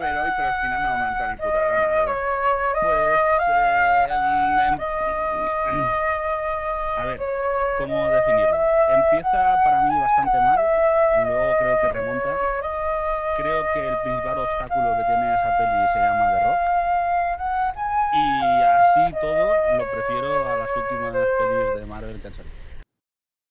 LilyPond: \new Staff \with { instrumentName = "flute" } { \time 4/4 \tempo 4 = 88 fis''2 dis''4 cis''4 | dis''4 f''4 fis''4 dis''4~ | dis''2~ dis''8 cis''4 dis''8~ | dis''8 e''4 fis''4 gis''8 fis''8 e''8~ |
e''8 dis''4 cis''4 dis''4.~ | dis''4. f''2~ f''8~ | f''4. fis''8 gis''4 f''4 | dis''4 cis''2 c''4 | }